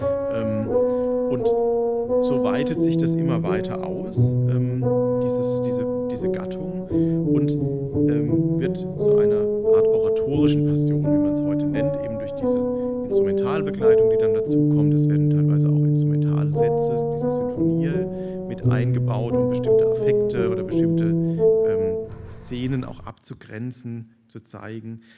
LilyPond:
\new Staff \with { instrumentName = "tuba" } { \time 4/4 \tempo 4 = 87 cis'4 b4 ais4 b4 | e4 fis4 b,4 b4~ | b4 fis4 e8 d8 cis8 d8 | e8 fis8 gis4 a4 d4 |
d'4 cis'4 b4 g4 | a4 d2. | ais4 b8 e8 fis4 b,4 | b8 a8 gis8 fis8 e4 a4 | }